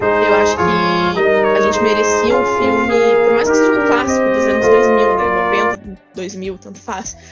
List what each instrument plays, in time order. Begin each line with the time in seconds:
0.00 tuba G#3, trombone D#4, horn G#4, trumpet C5
0.57 tuba F3, trombone F4, trumpet C#5
1.14 tuba G3, trombone D#4, horn A#4, trumpet D#5
1.43 trumpet C#5
1.72 tuba G#3, horn G#4, trumpet C5
2.28 tuba C#4, trombone F4, trumpet F5
2.60 tuba C4
2.88 tuba A#3, trombone G#4, horn A#4
3.45 tuba D#4, trombone G4, trumpet A#4
3.75 tuba D4
4.02 tuba C4, horn C5, trumpet D#5
4.61 tuba A3, trombone F4
5.18 tuba A#3, horn A#4, trumpet D5